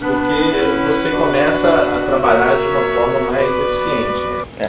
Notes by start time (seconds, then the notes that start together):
0.00 B3 D4 B4 F#5
0.55 C#4 E4
1.09 D4 F#4
2.19 A#3 C#5 E5
3.32 B3 B4 D5